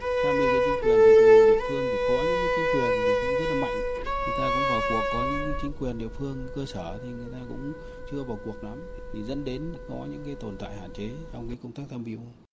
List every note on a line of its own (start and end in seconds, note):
0.00 0.81 B4
0.82 1.59 A4
1.59 4.02 B4
4.05 5.66 C#5
5.66 11.54 B4